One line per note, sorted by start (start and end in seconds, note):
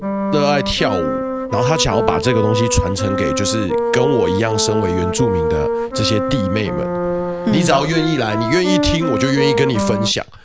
0.00 0.73 G3
0.77 1.49 C4
1.49 1.85 B3
1.87 2.22 A3
2.22 2.95 B3
2.96 3.68 C4
3.68 4.41 A#3
4.43 5.16 A3
5.16 5.89 A#3
5.90 6.63 C4
6.64 7.90 F3
7.90 8.26 F4
8.28 8.63 E4
8.63 8.99 D4
8.99 9.35 C4
9.35 9.71 A#3
9.73 10.09 G3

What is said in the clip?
热爱跳舞，然后他想要把这个东西传承给就是跟我一样身为原住民的这些弟妹们。你只要愿意来，你愿意听，我就愿意跟你分享。